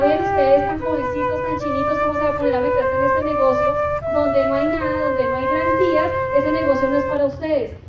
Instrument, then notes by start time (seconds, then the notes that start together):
flute
0.00 G4
0.80 B4
1.59 D5
2.41 B4
2.81 C5
3.20 D5
4.01 E5
4.80 C5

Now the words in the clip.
ver, ustedes tan jovencitos, tan chinitos, ¿cómo se va a poner a meterse en este negocio? Donde no hay nada, donde no hay garantías, ese negocio no es para ustedes.